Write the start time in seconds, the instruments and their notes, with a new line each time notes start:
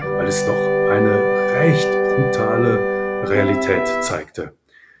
0.00 tuba G3, trombone B3, horn G4, trumpet D5
3.32 tuba C4, trombone E4, trumpet E5
3.70 tuba B3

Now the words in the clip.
weil es doch eine recht brutale Realität zeigte.